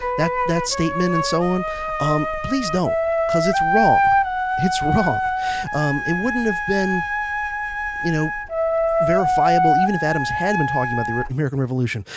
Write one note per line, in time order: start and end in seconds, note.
0.00 0.69 B4
0.69 1.40 C#5
1.40 2.81 D#5
2.83 3.53 E5
3.53 4.23 G5
4.24 5.65 F#5
5.65 8.47 G#5
8.48 9.18 E5
9.18 9.86 F#5
9.86 11.27 G#5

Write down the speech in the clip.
that that statement and so on, um, please don't, because it's wrong. It's wrong. Um, it wouldn't have been, you know, verifiable, even if Adams had been talking about the American Revolution.